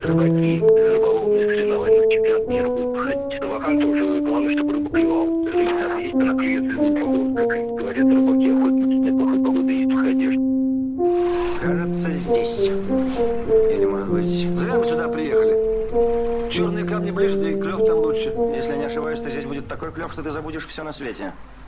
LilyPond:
\new Staff \with { instrumentName = "tuba" } { \time 4/4 \tempo 4 = 98 e4 a4 gis4 a4 | b4 cis'4 d'2 | e'4 f'4 c'4 d'8 c'8 | ais4 c'2.~ |
c'2 f'4 f4 | ais8 g8 c'8 ais8 a8 g8 f4 | ais4 a4 ais4 f4 | g4 a4 ais2 | }